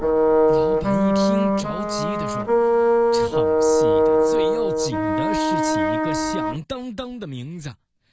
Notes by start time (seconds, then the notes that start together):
0.00 D#3
0.82 G3
1.63 G#3
2.46 A#3
3.30 D#3
4.91 D#4